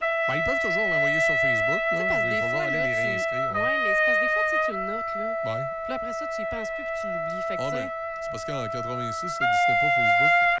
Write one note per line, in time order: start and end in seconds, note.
0.01 3.53 E5
3.53 4.71 D#5
4.71 9.40 E5
9.40 10.58 F5